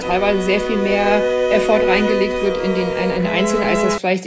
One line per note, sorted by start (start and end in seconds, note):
0.00 2.40 B3
0.00 3.22 F#4
0.00 3.98 B4
0.00 3.21 D#5
2.40 3.20 A#3
3.21 3.98 G#3
3.21 3.98 G#4
3.21 3.98 E5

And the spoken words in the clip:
teilweise sehr viel mehr Effort reingelegt wird in den in, in Einzelne, als das vielleicht